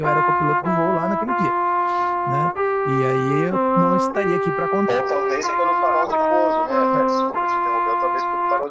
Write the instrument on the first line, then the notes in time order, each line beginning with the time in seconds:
trombone
0.03 F4
0.64 E4
1.27 F4
2.55 G4
3.51 C4
4.14 G4
5.43 F4
6.09 D#4
6.69 C4
7.34 F4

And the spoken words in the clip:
eu era copiloto do voo lá naquele dia, né? E aí eu não estaria aqui para contar. Ou talvez pelo farol de pouso, né, Félix? Desculpa te interromper, ou talvez pelo farol